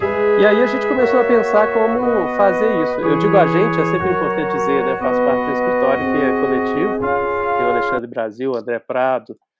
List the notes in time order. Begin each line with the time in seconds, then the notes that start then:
0.00 G#3 G#4 B4 E5
0.97 A#3 F#4 C#5
1.98 B3 B4 D#5
3.00 E3 G#4 C#5
3.99 F#3 F#4 A#4
4.99 B3 B4 D#5
6.00 C4 G#4
7.00 C#4 F4 F5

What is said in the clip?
E aí a gente começou a pensar como fazer isso. Eu digo a gente, é sempre importante dizer, né? Eu faço parte de um escritório que é coletivo, tem o Alexandre Brasil, o André Prado,